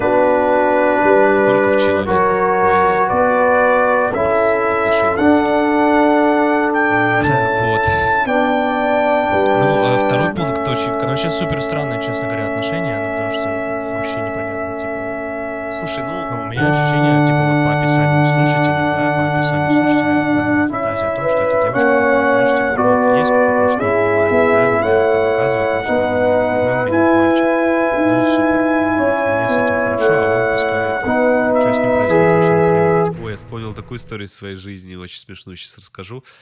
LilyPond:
<<
  \new Staff \with { instrumentName = "trumpet" } { \time 4/4 \tempo 4 = 58 b'2 cis''4 d''4 | e''4 fis''4. g''8 a''4 | g''2 e''2~ | e''1 |
fis''1 | e''4 fis''4 d''4 e''4 | fis''2 gis''2~ | gis''4 fis''4. e''4. | }
  \new Staff \with { instrumentName = "horn" } { \time 4/4 fis'4 b'4 ais'4 b'4 | a'1 | d''4 b'4 a'2~ | a'1~ |
a'1~ | a'8 b'8 cis''4 b'4 gis'4 | cis''4 b'2. | cis''2 b'2 | }
  \new Staff \with { instrumentName = "trombone" } { \time 4/4 d'2 fis'2 | e'4 d'2 e'4 | d'2 cis'2~ | cis'1 |
d'1 | e'4 cis'4 fis'4 e'4~ | e'4 dis'4 e'2~ | e'2 dis'4 gis'4 | }
  \new Staff \with { instrumentName = "tuba" } { \time 4/4 b4 g4 fis4 b4 | cis'4 d'2 cis'4 | b4 g4 a2~ | a1 |
d2. d'4 | cis'4 ais4 b4 cis'8 b8 | a4 b4 e'4 dis'4 | cis'8 b8 a4 b4 e4 | }
>>